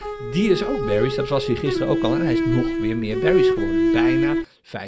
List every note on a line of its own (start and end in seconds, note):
0.01 1.65 G#4
1.65 1.74 F#4
1.74 3.07 E4
3.12 3.56 F#4
3.56 4.44 E4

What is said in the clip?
Die is ook berries, dat was hij gisteren ook al. En hij is nog weer meer berries geworden. Bijna